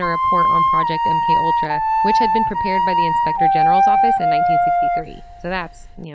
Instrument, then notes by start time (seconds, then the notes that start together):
flute
0.00 C6
0.82 A#5
1.67 A5
2.53 A#5
3.36 G5
4.19 F5